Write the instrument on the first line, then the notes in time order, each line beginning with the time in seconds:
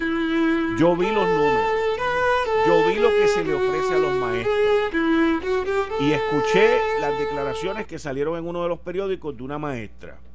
violin
0.00 E4
0.99 A4
1.97 B4
2.45 A4
2.95 G#4
3.45 F#4
4.43 G#4
4.92 E4
5.42 F#4
5.65 G4
5.89 A4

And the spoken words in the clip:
Yo vi los números, yo vi lo que se le ofrece a los maestros y escuché las declaraciones que salieron en uno de los periódicos de una maestra